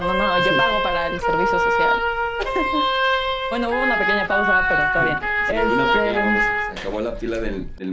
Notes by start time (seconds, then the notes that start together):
0.00 C5
1.21 A#4
2.44 C5
3.70 G#4
4.29 F#4
5.21 G#4
5.55 A#4
6.14 G#4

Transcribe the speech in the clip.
no, no, yo pago para el servicio social. bueno, hubo una pequeña pausa, pero está bien. Sí, una Este, pequeña pausa. Se acabó la pila del, del